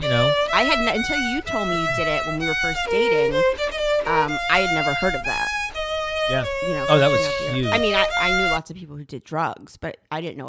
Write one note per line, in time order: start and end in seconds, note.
0.02 0.48 D5
0.48 0.94 E5
0.94 1.42 F#5
1.45 2.39 E5
2.39 2.75 F#5
2.75 2.86 F5
2.86 3.31 A#4
3.31 3.55 C5
3.58 3.70 D5
3.71 3.78 D#5
3.78 4.02 D5
4.04 4.28 A#4
4.28 5.23 F5
5.23 5.71 G#5
5.74 6.43 D#5
6.43 7.62 C#5
7.62 8.10 D#5
8.10 8.58 F5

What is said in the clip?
you know? I had until you told me you did it when we were first dating um i had never heard of that. Yeah. You know Oh, that was up your- huge. i mean I, I knew lots of people who did drugs but i didn't know